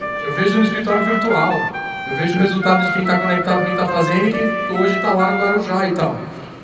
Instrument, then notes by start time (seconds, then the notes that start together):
trumpet
0.00 D5
0.88 E5
1.29 F5
1.50 A5
1.73 G5
2.60 F5
3.03 E5
3.48 D5
3.87 C5
4.32 D5
4.74 E5
5.18 F5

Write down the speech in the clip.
eu vejo no escritório virtual, eu vejo o resultado de quem está conectado, quem está fazendo e quem hoje está lá no Guarujá e tal.